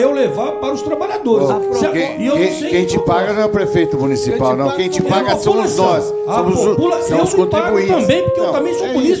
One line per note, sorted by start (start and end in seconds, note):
0.00 1.30 G#4
1.32 1.98 G4
1.99 2.65 D#4
2.66 3.29 A#4
3.29 4.61 G#4
4.61 5.27 F#4
5.28 6.58 G#4
6.58 7.24 A#4
7.27 7.56 G#4
7.56 7.89 A#4
7.90 8.55 C5
8.55 8.88 A#4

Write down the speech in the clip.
eu levar para os trabalhadores. A Se a- Quem, e eu não quem- sei quem que te proposta. paga não é o prefeito municipal, Quem não. Quem te somos paga somos nós. A Somos, o- popula- eu os me pago contribuintes. também, porque eu Não, também sou é munícipe.